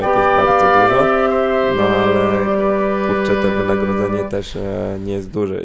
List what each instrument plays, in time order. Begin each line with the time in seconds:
0.00 bassoon B3, clarinet G4, oboe D5, flute G5
0.45 flute F5
0.87 bassoon C4, flute E5
1.29 oboe C5
1.76 bassoon G3, flute D5
2.58 oboe B4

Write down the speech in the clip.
jakoś bardzo dużo. No ale kurczę, te wynagrodzenie też e, nie jest duże.